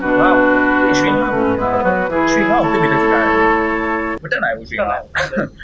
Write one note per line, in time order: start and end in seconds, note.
0.00 1.05 B2
0.00 1.32 D4
0.00 1.57 F#4
0.00 2.61 B4
1.05 1.30 B3
1.30 1.56 A3
1.30 1.58 C#4
1.56 1.82 G#3
1.56 2.10 B3
1.56 1.83 E4
1.83 2.08 F#3
1.83 2.09 F#4
2.08 2.60 E3
2.08 4.18 E4
2.08 2.62 G#4
2.61 4.17 A3
2.61 4.18 A4
2.61 4.17 C#5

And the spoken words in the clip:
ငါ့ပုံရတယ်ရွှေငါ့ပုံမြင်ဟုတ်တယ်ရွှေငါ့ကိုတစ်မိတက်ကြည့်ကြရတယ်လေမတက်နိုင်ဘူးရွှေငါ့ဟုတ်တယ်